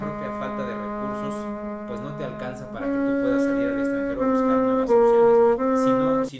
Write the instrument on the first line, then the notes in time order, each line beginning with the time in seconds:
bassoon
0.00 G#3
2.78 C#4
4.18 C4
4.87 A#3
5.56 C4